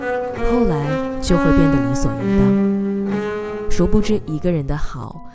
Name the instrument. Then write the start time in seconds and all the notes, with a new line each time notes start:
double bass
0.00 B3
0.37 A#3
0.83 C4
1.27 C#4
2.19 G3
3.12 G#3